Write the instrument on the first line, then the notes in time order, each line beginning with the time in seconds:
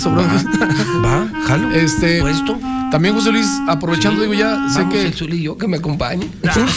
clarinet
0.00 C4
0.21 C#4
0.43 D#4
0.83 F4
1.30 D#4
2.14 C#4
2.59 C4
3.02 C#4
3.84 D#4
4.30 C#4